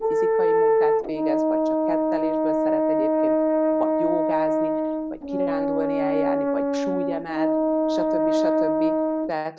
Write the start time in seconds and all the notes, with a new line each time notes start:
0.00 A4
1.06 D#4
5.21 C#4
7.26 D#4